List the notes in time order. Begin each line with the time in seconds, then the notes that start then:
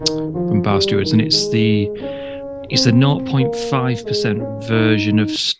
0.00 D#3
0.34 F3
0.70 G3
1.02 D#3
1.31 G#3
2.00 C#4
2.72 C4
3.37 A#3
4.04 G#3
4.39 C#4
4.72 D#4